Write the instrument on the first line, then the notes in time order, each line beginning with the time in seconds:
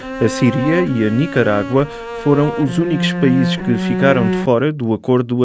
cello
0.00 C4
0.87 C#4
1.80 A#3
2.67 F3
3.59 F#3